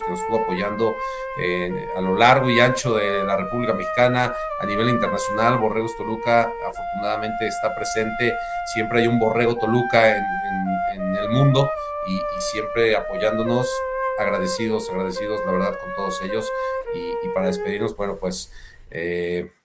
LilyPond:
\new Staff \with { instrumentName = "flute" } { \time 4/4 \tempo 4 = 107 a'4 c''2 ais'4 | c''4 d''4 dis''2 | d''4 c''4 ais'2 | f''1~ |
f''4 g''2 f''8 dis''8 | d''8 dis''8 d''2 dis''4 | c''2 ais'4 c''4 | cis''4 c''4 ais'4 gis'4 | }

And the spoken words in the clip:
que nos estuvo apoyando a lo largo y ancho de la República Mexicana, a nivel internacional. Borregos Toluca afortunadamente está presente, siempre hay un Borrego Toluca en, el mundo y, y siempre apoyándonos agradecidos, agradecidos, la verdad, con todos ellos. Y, para despedirnos, bueno, pues, eh,